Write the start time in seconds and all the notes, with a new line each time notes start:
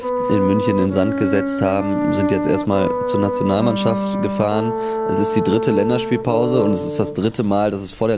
0.00 B3
0.88 C#4
1.76 D4
2.69 B3
3.58 G3
4.49 A3
6.24 D3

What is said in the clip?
in München in Sand gesetzt haben, sind jetzt erstmal zur Nationalmannschaft gefahren. Es ist die dritte Länderspielpause und es ist das dritte Mal, dass es vor der